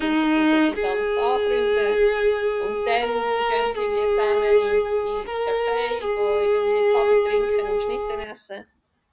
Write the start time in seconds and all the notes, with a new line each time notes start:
0.00 D#4
0.75 G#4
3.00 A#4
3.75 G#4
5.26 A#4
6.00 G#4